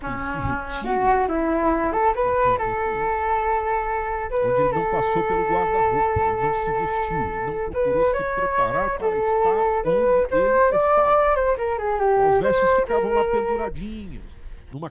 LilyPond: \new Staff \with { instrumentName = "flute" } { \time 4/4 \tempo 4 = 140 cis'2 fis'4 e'4~ | e'8 a'8 b'4 a'2~ | a'2 b'4 a'4~ | a'1~ |
a'2 b'4 cis''4~ | cis''4 a'2 b'4 | c''4 d''4. c''8 ais'8 gis'8 | g'4 c''4 ais'2 | }